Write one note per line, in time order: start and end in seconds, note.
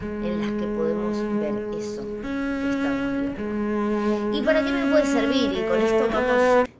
0.01 2.23 G#3
2.23 3.34 C#4
3.37 4.44 G#3
4.44 5.54 C#4
5.54 6.10 A3
6.15 6.66 B3